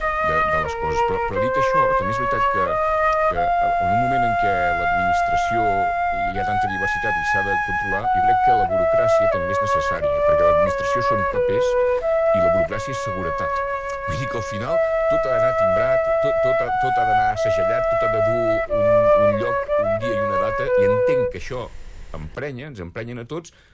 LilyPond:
\new Staff \with { instrumentName = "flute" } { \time 4/4 \tempo 4 = 90 dis''4 ais'4 c''4 cis''4 | dis''4 f''2.~ | f''4. fis''8 gis''2 | fis''4 e''4 cis''4 d''4 |
cis''4 b'4 e''4 cis''4~ | cis''2 e''2~ | e''4 fis''4 e''2 | d''4 cis''8 d''16 e''16 cis''4 b'4 | }